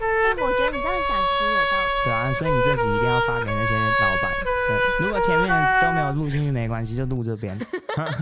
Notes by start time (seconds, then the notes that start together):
0.00 A4
0.37 B4
0.72 C#5
2.44 B4
2.76 A#4
3.46 C#5
4.45 B4
5.14 A#4
5.47 F#4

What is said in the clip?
哎、欸，我觉得你这样讲其实有道理。对啊，所以你这集一定要发给那些老板。对，如果前面都没有录进去没关系，就录这边。